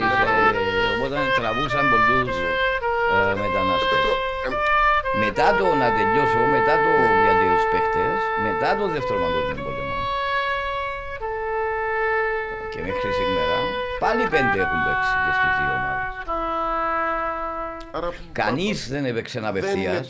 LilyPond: \new Staff \with { instrumentName = "oboe" } { \time 4/4 \tempo 4 = 107 g'8 a'8 ais'4 c''8 dis''8 d''4 | c''4 ais'4 c''2 | d''4 c''8 ais'8 a'2~ | a'1 |
b'4 cis''2. | a'2. b'4~ | b'4 a'8 g'8 fis'2~ | fis'4 e'2. | }